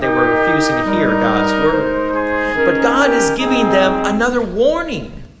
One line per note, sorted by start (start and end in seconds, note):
0.00 0.84 D#3
0.00 2.55 D#4
0.00 0.85 G4
0.00 1.69 D#5
0.84 1.69 G3
0.84 2.13 A#4
1.70 2.52 G#3
1.70 2.55 C5
2.13 2.98 G#4
2.52 3.37 D#3
2.52 3.40 C#4
2.52 3.38 A#4
2.99 3.37 G4
3.37 4.23 G#2
3.37 4.25 C4
3.37 4.21 D#4
3.37 4.23 G#4